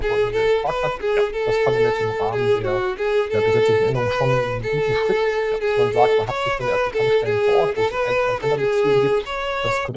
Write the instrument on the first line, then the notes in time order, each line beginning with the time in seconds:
violin
0.01 G#4
0.32 A4
0.66 B4
1.00 G#4
1.32 A4
2.31 G#4
2.63 F#4
2.97 G#4
3.30 A4
3.94 B4
4.62 A4
5.60 G#4
5.93 A4
6.28 C#5
6.59 B4
6.92 A4
7.25 G#4
7.75 A4
7.90 B4
8.41 A4
8.57 G#4
9.25 C#5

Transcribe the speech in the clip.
andere von euch wieder gefragt hat. Ja. Das fanden wir jetzt im Rahmen der ja, gesetzlichen Änderungen schon einen guten Schritt, ja. dass man sagt, man hat nicht nur die Akzeptanzstellen vor Ort, wo es die 1 zu 1 Händlerbeziehung gibt, das könnt